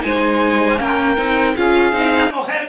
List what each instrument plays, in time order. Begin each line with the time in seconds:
0.00 cello G#3, viola D#4, saxophone C5, violin G#5
0.78 cello A#3, viola C#4, saxophone A#4, violin G5
1.16 cello C4, viola D#4
1.54 cello C#4, viola F4, saxophone G#4, violin F5
1.92 cello C4, viola D#4